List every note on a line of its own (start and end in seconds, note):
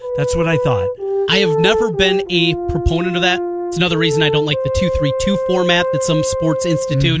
0.00 0.97 B4
0.97 1.28 G4
1.28 1.93 A4
1.93 2.25 G4
2.25 3.87 F4
3.88 4.50 A4
4.50 7.08 C5